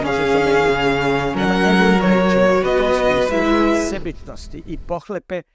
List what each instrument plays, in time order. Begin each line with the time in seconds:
0.00 viola C#4, cello C#4, violin G#4 F5
0.68 cello C#3
1.33 cello F#3, violin A#4 F#5
2.00 viola F#4, violin C#5
2.62 cello B3, violin B4 D#5
3.29 cello G#3, viola E4, violin E5